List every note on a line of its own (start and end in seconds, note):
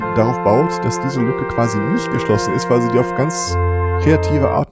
0.00 1.73 F3
0.00 1.13 F4
0.00 1.14 A4
0.00 4.60 C5
1.14 2.29 G4
1.14 3.45 A#4
1.73 2.30 E3
2.29 3.44 F3
2.29 4.02 F4
3.44 4.60 F2
3.44 4.60 A4
4.04 4.60 D#4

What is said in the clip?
darauf baut, dass diese Lücke quasi nicht geschlossen ist, weil sie die auf ganz kreative Art